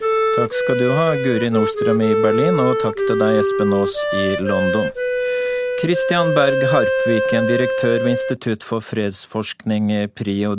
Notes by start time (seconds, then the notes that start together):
0.00 A4
0.50 B4
1.50 A4
1.74 G#4
1.99 A4
2.95 G4
3.93 D5
4.43 C5
4.95 B4
5.91 C5